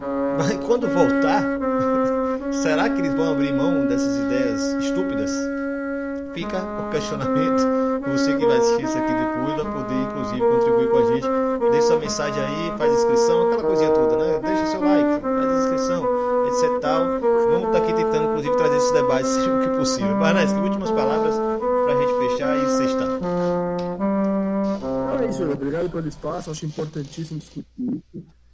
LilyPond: \new Staff \with { instrumentName = "bassoon" } { \time 4/4 \tempo 4 = 75 cis4 cis'4 c'4 cis'4~ | cis'1 | gis4 c'4 cis'8 ais8 dis'4 | gis4 ais4 c'8 ais8 gis4 |
ais4 dis4 dis'8 d'8 c'4 | b4 c'8 ais8 a4 b4 | c'4 g4 a4 b4 | c'4 f4 g4 c4 | }